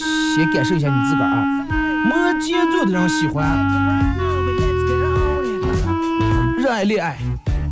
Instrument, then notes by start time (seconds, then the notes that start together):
clarinet
0.00 D#4
0.82 C#4
1.67 D#4
2.49 E4
2.90 D#4
3.33 C#4
4.15 F#4
5.83 E4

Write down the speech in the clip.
先感受一下你自个儿啊。摩羯座的人喜欢热爱恋爱，